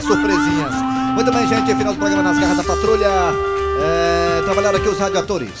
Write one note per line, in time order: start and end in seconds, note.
0.00 0.66 D4
0.68 1.96 C4
1.96 2.62 D4
2.63 5.27 G4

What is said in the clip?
Surpresinhas. Muito bem, gente, final do programa nas garras da patrulha. É, trabalharam aqui os radioatores.